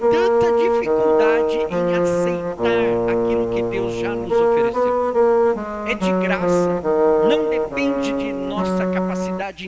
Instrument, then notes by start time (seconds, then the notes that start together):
bassoon
0.00 A#3
0.83 D#3
1.69 F3
2.56 A#2
4.28 A#3
4.72 B3
5.13 A#3
5.54 G#3
6.00 F#3
6.39 F3
6.81 D#3
7.69 C#3
8.55 F#3